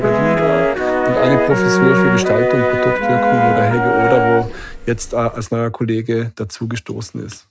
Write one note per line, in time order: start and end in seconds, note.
0.00 0.37 G#3
0.00 0.40 B3
0.00 0.75 G#4
0.00 0.74 E5
0.40 0.77 A#3
0.40 0.75 C#4
0.75 1.51 B3
0.75 1.12 D#4
0.75 1.12 F#4
0.75 1.49 D#5
1.12 1.49 E4
1.12 1.49 G#4
1.49 2.23 F#3
1.49 2.98 F#4
1.49 2.23 A#4
1.49 2.23 C#5
2.23 2.98 B3
2.23 3.69 B4
2.23 2.97 D#5
2.98 3.73 G#3
2.98 3.73 B3
2.98 3.73 F5
3.69 4.48 A#3
3.69 4.47 C#4
3.69 4.43 A#4
3.69 4.47 F#5